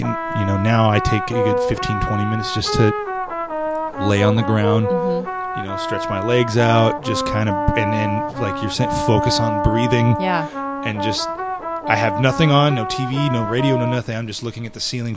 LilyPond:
\new Staff \with { instrumentName = "trombone" } { \time 4/4 \tempo 4 = 137 e'2 fis'4 b4 | fis'2 gis'4 fis'8 e'8 | dis'4 cis'8 b8 cis'8 ais8 b4 | fis'4 e'2 d'4 |
c'4 d'2 cis'4 | d'1 | cis'4 d'8 e'8 fis'8 e'8 d'4 | cis'4 fis'4 e'4 dis'4 | }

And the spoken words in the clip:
and, you know now I take a good 15 20 minutes just to lay on the ground Mm hmm you know stretch my legs out just kind of and then like you're saying focus on breathing Yeah. and just I have nothing on no TV no radio no nothing I'm just looking at the ceiling